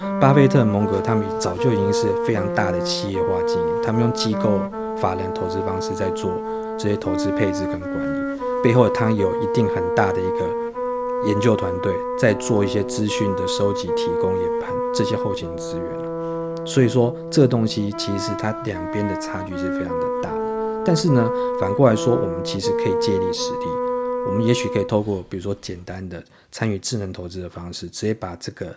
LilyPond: \new Staff \with { instrumentName = "bassoon" } { \time 4/4 \tempo 4 = 77 g4 a4 ais4 f4 | ais4 a8 g8 a2~ | a4 d'4 cis'8. b4 ais16~ | ais4.~ ais16 b2 b,16~ |
b,8. b4 ais4 b4 e16~ | e2. e'4 | dis'4 cis'8 b8 a4 b4 | e4 ais4 b2 | }